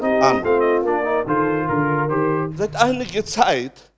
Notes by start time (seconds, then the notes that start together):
0.00 C4 D#4 G4 D#5
0.40 A3 C4 F4 F5
0.60 D#5
0.82 A#3 D4 D5
1.04 D#4 A#4
1.26 D#3 F4 A4 C5
1.66 D3 A#4
2.07 D#3 G4 C5